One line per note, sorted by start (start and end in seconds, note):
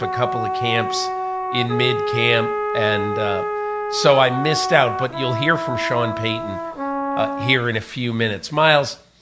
0.00 1.69 F#4
1.69 4.22 G#4
4.23 5.08 F#4
5.09 6.75 E4
6.75 7.60 C#4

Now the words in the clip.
a couple of camps in mid camp and uh, so I missed out, but you'll hear from Sean Payton uh, here in a few minutes. Myles,